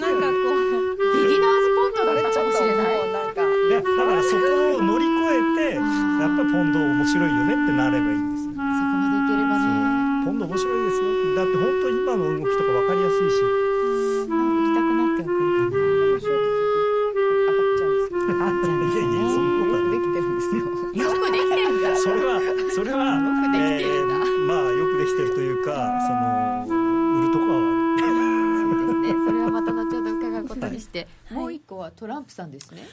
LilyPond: \new Staff \with { instrumentName = "clarinet" } { \time 4/4 \tempo 4 = 63 fis'4 g'4 a'4. g'8 | fis'4 e'4 d'2~ | d'4 cis'2 fis'4~ | fis'4 g'2 e'4 |
f'8 g'8 gis'4 g'4 f'4~ | f'2 fis'2 | cis'4 fis'2 b4 | e'1 | }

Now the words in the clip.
なんかこうビギナーズポンドだったかもあれちょっとしれないもうなん。かいやだからそこを乗り越えてやっぱりポンド面白いよねってなればいいんですよ、そこまでいければね。ポンド面白いですよ。だって本当に今の動きとか分かりやすいし。なん。か売りたくなってはくるかな、でもショートするとこの上がっちゃうんですよね。あっちゃうんですよいやいやよくできてるんですよ。よくできてるんだ。それはそれはよくできてるんだ。えーまあよくできてるというかその売るとこは悪い。そうですね。それはまた後ほど伺うことにして、もう一個はトランプさんですね。